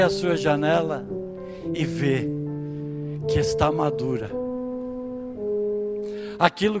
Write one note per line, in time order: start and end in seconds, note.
0.00 1.07 G3
1.08 1.61 F#3
1.62 2.14 E3
2.14 3.21 D3
3.22 4.29 A3
4.30 5.35 B3
5.35 6.40 G#3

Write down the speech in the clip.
a sua janela e vê que está madura. Aquilo